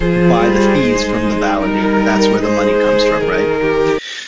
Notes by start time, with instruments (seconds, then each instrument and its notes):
0.00 cello F3, viola F4, violin G#4 C5
0.39 cello G3
0.80 cello G#3, viola D#4
1.59 cello G3, violin A#4
2.40 cello G#3, violin G#4 C5
3.20 cello D#3, violin A#4
3.61 violin G4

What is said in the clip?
by the fees from the validator. That's where the money comes from, right?